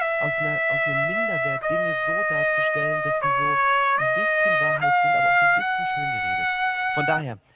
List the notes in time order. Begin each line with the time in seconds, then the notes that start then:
0.00 E5
1.62 D#5
3.21 C#5
3.97 D#5
4.81 F5
5.60 F#5